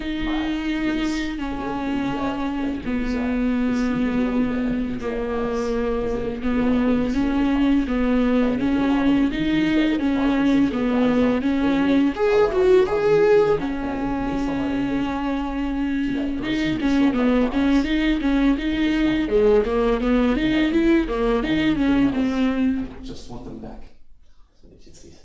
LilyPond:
\new Staff \with { instrumentName = "viola" } { \time 4/4 \tempo 4 = 84 dis'2 cis'2 | b2. ais4~ | ais4 b4 cis'4 b4 | cis'4 dis'4 cis'4 b4 |
cis'4 gis'8 fis'8 gis'4 cis'4~ | cis'2. dis'8 cis'8 | b8 cis'8 dis'8 cis'8 dis'4 gis8 ais8 | b8 dis'8 e'8 ais8 dis'8 cis'8 c'4 | }